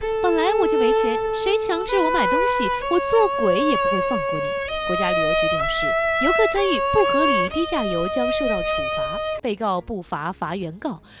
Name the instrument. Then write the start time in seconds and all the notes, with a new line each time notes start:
violin
0.01 A4
1.87 B4
2.81 C#5
4.68 D#5
5.60 E5
6.56 C#5
7.50 D#5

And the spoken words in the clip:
本来我就没钱，谁强制我买东西，我做鬼也不会放过你。国家旅游局表示，游客参与不合理低价游将受到处罚，被告不罚罚原告，